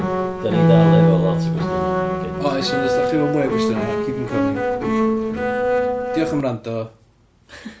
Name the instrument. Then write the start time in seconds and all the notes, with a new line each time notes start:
double bass
0.00 F#3
0.52 E3
1.60 F#3
2.65 B3
3.49 A3
3.77 G#3
4.29 C#4
4.54 B3
4.82 A3
5.35 B3